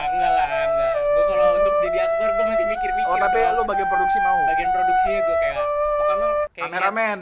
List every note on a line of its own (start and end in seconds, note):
0.00 0.46 F#5
0.49 0.94 E5
0.94 1.85 D5
1.85 2.74 E5
2.74 3.67 F#5
3.70 4.62 G5
4.62 5.06 F#5
5.06 5.52 E5
5.54 6.47 D5